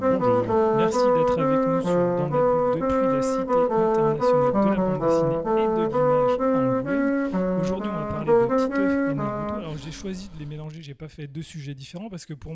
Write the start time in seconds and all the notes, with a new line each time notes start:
0.00 C4
0.18 B3
0.47 A3
0.91 B3
1.37 C4
1.83 F3
2.29 B3
2.79 C4
3.46 B3
3.68 A3
4.19 B3
4.52 G3
4.75 F#3
4.98 E3
5.43 A3
5.91 B3
6.37 C4
6.83 C#4
7.31 F#3
7.78 G#3
8.26 A#3
8.48 C4
8.68 C#4
9.16 G#3